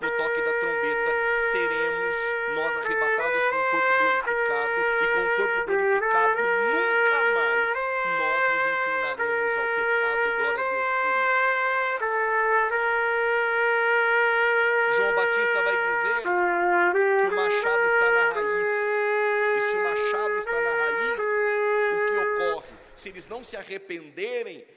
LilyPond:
\new Staff \with { instrumentName = "trumpet" } { \time 4/4 \tempo 4 = 85 ais'1 | a'8 b'8 c''4 ais'2 | g'8 a'8 ais'2 c''4~ | c''4 ais'2 c''4~ |
c''4 a'4 ais'2~ | ais'2. f'4 | g'8 gis'8 ais'4 gis'2~ | gis'4 ais'4 gis'2 | }